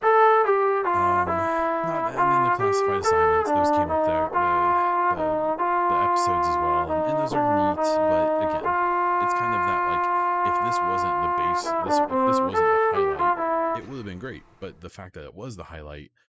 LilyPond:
\new Staff \with { instrumentName = "trombone" } { \time 4/4 \tempo 4 = 139 a'4 g'4 f'4 e'4~ | e'4 f'4 g'4 a'4 | d'4 dis'4 f'2 | dis'4 f'2. |
dis'4 d'4 dis'2 | f'1~ | f'2. e'8 d'8 | c'4 a'4 g'8 f'8 e'4 | }